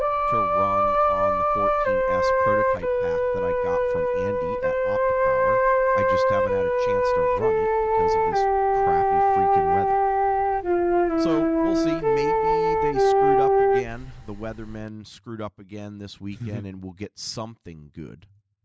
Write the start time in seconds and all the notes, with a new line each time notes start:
0.00 D5
1.84 C5
2.81 B4
4.62 C5
6.47 B4
7.40 A4
8.31 G4
10.62 F4
11.09 E4
12.02 A4
12.93 G4